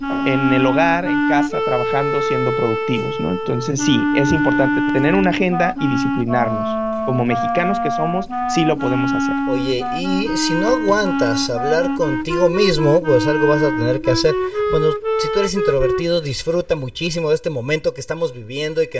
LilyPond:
\new Staff \with { instrumentName = "clarinet" } { \time 4/4 \tempo 4 = 120 cis'2 d'4 a'4~ | a'2.~ a'8 d'8~ | d'2. b8 cis'8~ | cis'8 a2 ais4.~ |
ais8 b4 cis'2 b8 | cis'8 dis'4. cis'4 b8 cis'8 | dis'8 f'8 fis'8 e'8 dis'2 | e'8 fis'8 gis'4 a'4 gis'8 fis'8 | }